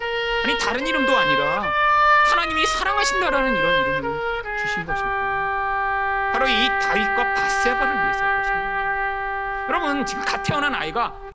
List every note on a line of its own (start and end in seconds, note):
0.00 0.79 A#4
0.79 1.60 C5
1.62 2.41 D5
2.41 2.82 D#5
2.84 3.25 C#5
3.25 4.02 C5
4.02 4.43 A#4
4.43 4.84 G#4
4.87 11.32 G4